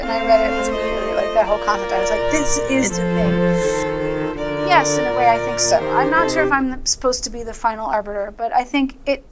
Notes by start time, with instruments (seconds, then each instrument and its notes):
0.00 cello A3, viola C4, violin C5 F5
0.71 viola F4, violin D#5
1.44 cello A#3, violin A#4 D5
2.18 cello A#2
2.88 cello F3, violin A4 C5
3.63 cello D#3
4.35 cello D3, violin A#4 D5
5.08 cello A#2
5.77 cello D#3, viola G4, violin C5
6.14 cello C3, viola D#4, violin A4
6.35 violin G4